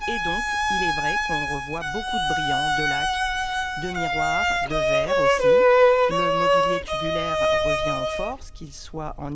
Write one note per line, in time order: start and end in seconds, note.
0.00 1.80 G#5
1.80 3.94 F#5
3.94 4.66 F5
4.70 5.06 D#5
5.07 5.39 C#5
5.39 6.10 B4
6.10 6.82 C#5
6.87 8.32 D#5